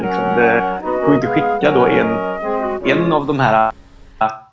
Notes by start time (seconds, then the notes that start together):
0.00 F#3 C#4 A#4 F#5
0.78 B3 D#4 F#4 D#5
0.97 A#3 C#4
1.20 G#3 B3 G#4 F5
1.58 F#3 C#4 A#4 F#5
2.00 D#5
2.39 G#3 C4 G#4
2.59 F#4
2.79 C#3 G#3 F4 C#5